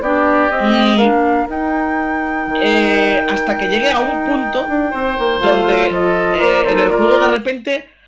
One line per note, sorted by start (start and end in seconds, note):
0.00 0.49 B3
0.00 0.49 D4
0.00 0.98 G4
0.00 0.49 D5
0.49 0.96 C4
0.49 0.99 C4
0.49 0.98 D#5
0.96 1.45 A#3
0.96 1.48 D4
0.96 4.90 A#4
0.96 1.47 F5
1.48 5.40 D#4
1.48 2.46 D#4
1.48 5.40 G5
2.46 3.93 D#3
3.93 4.67 D#4
4.68 4.92 D4
4.90 5.18 C4
4.90 5.88 C5
5.18 5.40 A#3
5.40 5.89 A3
5.40 6.63 F4
5.40 5.89 F5
5.89 6.38 F3
5.89 6.38 A4
5.89 6.40 D#5
6.38 7.36 A#3
6.38 6.62 A#4
6.38 6.63 D5
6.63 6.88 D#4
6.63 6.89 A4
6.63 6.88 C5
6.88 7.36 F4
6.88 7.36 A#4
6.88 7.36 D5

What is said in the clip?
Y eh, hasta que llegué a un punto donde eh, en el juego de repente